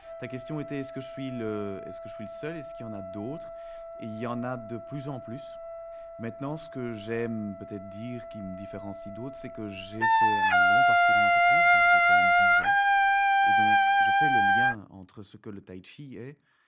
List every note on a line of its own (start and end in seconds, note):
0.00 10.00 E5
10.00 10.52 A5
10.52 12.62 F5
12.63 14.74 G5